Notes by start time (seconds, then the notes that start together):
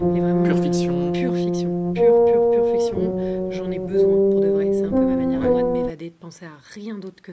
0.00 F3
1.96 A#3
2.96 F#3
3.91 G3
4.91 C4
5.42 B3